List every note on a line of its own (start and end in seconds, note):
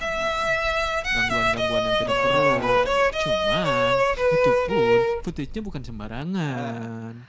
0.00 1.04 E5
1.04 1.29 F#5
1.29 1.56 E5
1.57 2.07 D#5
2.07 2.59 C#5
2.62 2.86 B4
2.86 3.12 C#5
3.12 3.64 D#5
3.64 4.16 C#5
4.16 4.68 B4
4.68 5.20 A#4